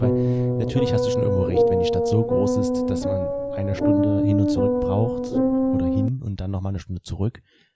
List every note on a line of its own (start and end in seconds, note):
0.00 0.74 B2
0.75 1.51 B3
1.53 2.28 A#3
2.28 3.01 B3
3.01 3.77 C#4
3.80 4.55 D4
4.55 5.31 B3
5.33 6.08 C4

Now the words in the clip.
Weil natürlich hast du schon irgendwo recht, wenn die Stadt so groß ist, dass man eine Stunde hin und zurück braucht oder hin und dann nochmal eine Stunde zurück,